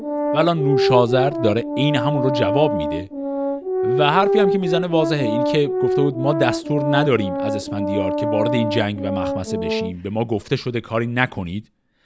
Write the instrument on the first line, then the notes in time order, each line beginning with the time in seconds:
horn
0.00 D4
0.55 G4
1.05 F#4
1.29 E4
1.56 D4
3.11 C#4
3.61 F#4
4.10 G4
4.59 F#4
4.89 E4
5.14 D4
5.61 F#4
6.11 E4
6.64 D4
7.12 C#4
7.65 D4
8.93 C#4
9.43 A3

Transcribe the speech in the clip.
و الان نوشازر داره عین همون رو جواب میده. و حرفی هم که می‌زنه واضحه. این که گفته بود ما دستور نداریم از اسفندیار که وارد این جنگ و مخمسه بشیم. به ما گفته شده کاری نکنید.